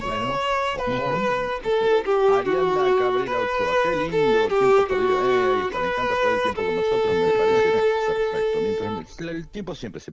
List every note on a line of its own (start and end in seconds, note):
0.00 0.77 C#5
0.77 1.60 B4
1.63 2.04 A4
2.05 2.45 G4
2.45 3.26 F#4
3.26 4.08 B4
4.11 4.49 A4
4.49 4.88 G4
4.88 5.70 F#4
5.72 6.55 B4
6.55 9.01 A4